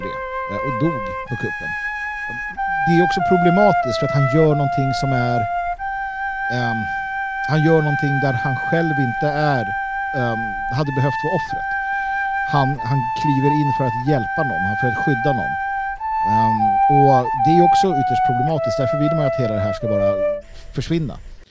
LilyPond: \new Staff \with { instrumentName = "flute" } { \time 4/4 \tempo 4 = 94 c''2 gis''2 | g''4 f''4 e''4 f''4~ | f''4 g''2.~ | g''1~ |
g''4 a''4 g''2 | a''2 g''2~ | g''4 a''4 g''4 a''16 g''8. | fis''4 e''2 d''4 | }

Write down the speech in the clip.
det uh, och dog på kuppen. Det är också problematiskt för att han gör någonting som är Um, han gör någonting där han själv inte är um, hade behövt vara offret. Han, han kliver in för att hjälpa någon, för att skydda någon. Ehm, och Det är också ytterst problematiskt, därför vill man att hela det här ska bara försvinna.